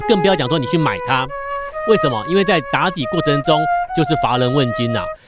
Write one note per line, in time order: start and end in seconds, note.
0.00 0.40 G#4
0.44 1.28 B4
1.28 1.71 C#5
1.72 2.11 D#5
2.11 2.97 C#5
3.00 3.43 D#5
3.43 3.86 F5
3.87 4.05 F#5
4.05 4.26 F5
4.29 5.15 D#5